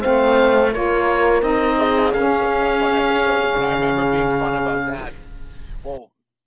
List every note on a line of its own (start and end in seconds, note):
0.00 0.75 A3
0.00 0.71 C4
0.00 0.71 C5
0.00 0.71 F5
0.72 1.42 A#3
0.72 1.41 F4
0.72 1.77 A#4
0.72 1.42 C#5
1.41 2.12 C4
1.41 2.11 D#4
1.41 2.12 D#5
1.77 4.95 G#4
2.12 3.55 C#4
2.12 4.98 C#4
2.12 4.95 F5
3.57 4.98 C#3